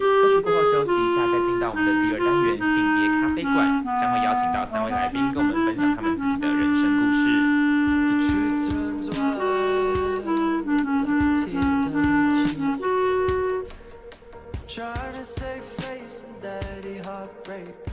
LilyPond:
\new Staff \with { instrumentName = "clarinet" } { \time 4/4 \tempo 4 = 141 g'4 gis'4 f'2 | dis'4 f'4 dis'2 | cis'4 b2 a8 b8 | cis'8 d'8 e'8 d'8 e'8 cis'8 d'4~ |
d'1~ | d'4. cis'8 fis'2 | e'4 d'8 cis'8 d'4 cis'4 | d'4. cis'8 fis'2 | }